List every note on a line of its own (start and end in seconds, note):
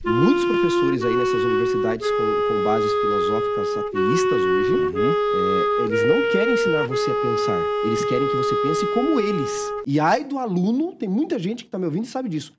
0.04 0.97 F4
0.97 1.96 F#4
1.99 3.92 G#4
3.92 4.90 F#4
4.92 5.89 G#4
5.89 6.87 A#4
6.89 9.84 G#4